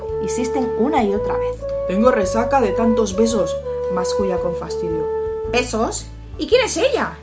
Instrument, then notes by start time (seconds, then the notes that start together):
horn
0.00 A4
1.05 B4
1.59 C#5
2.58 B4
3.11 C#5
3.62 B4
4.66 A4